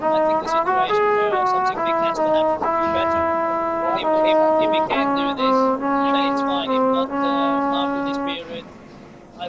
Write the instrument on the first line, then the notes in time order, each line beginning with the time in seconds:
trombone
0.00 D#4
0.45 E4
0.66 F#4
0.88 G#4
1.31 F#4
1.75 E4
2.16 D#4
2.64 E4
4.02 D#4
4.93 C#4
5.36 C4
5.78 C#4
6.65 C4
7.08 C#4